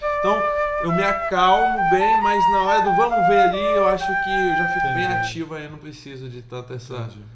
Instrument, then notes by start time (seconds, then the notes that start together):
flute
0.01 D5
0.87 E5
1.33 F#5
1.76 G5
1.99 A5
2.21 A#5
2.66 A5
2.85 G5
3.09 F5
3.52 D5
3.99 G5